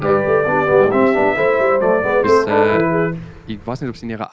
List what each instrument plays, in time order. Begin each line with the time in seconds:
0.00 tuba G3, trombone G4, horn B4, trumpet D5
0.26 tuba A3
0.45 tuba B3, trombone D4, horn G4
0.66 tuba G3, trombone B3
0.91 trombone C4, tuba C4, trumpet E5
1.13 tuba B3, trombone D4
1.35 tuba A3, trombone E4, horn C5
1.59 tuba G3
1.80 tuba F#3, trombone A3, trumpet D5
2.02 tuba G#3, trombone B3, horn B4
2.23 tuba A3, trombone C4, horn A4, trumpet C5
2.48 trombone D4, trumpet B4
2.67 tuba E3, trombone E4
2.90 horn G#4